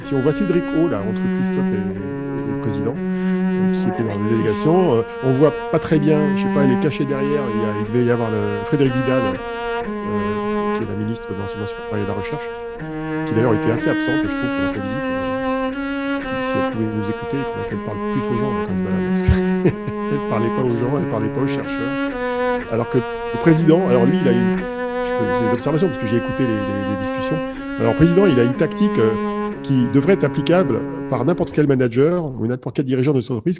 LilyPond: \new Staff \with { instrumentName = "cello" } { \time 4/4 \tempo 4 = 61 cis'4 fis4 cis4 fis4 | gis4 ais4 g4 gis4 | ais4 c'8 ais8 gis4 ais4~ | ais4 dis4 dis'8 cis'8 c'4 |
cis'8 c'8 ais4 gis4 fis4 | gis4 cis4 cis'8 b8 ais4 | fis4 b4 c'2 | cis'4 gis4 cis2 | }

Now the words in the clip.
Si on voit Cédric O, là, entre Christophe et, le président, qui était dans la délégation, on ne voit pas très bien. Je ne sais pas, elle est cachée derrière. Il, il devait y avoir le, Frédéric Vidal, qui est la ministre de l'enseignement supérieur et de la recherche, qui d'ailleurs était assez absente, je trouve, pendant sa visite si, elle pouvait nous écouter, il faudrait qu'elle parle plus aux gens là, quand ils se baladent, parce qu'elle ne parlait pas aux gens, elle ne parlait pas aux chercheurs. Alors que le président, alors lui, il a une, c'est l'observation parce que j'ai écouté les, discussions. Alors, le président, il a une tactique euh, qui devrait être applicable par n'importe quel manager ou n'importe quel dirigeant de son entreprise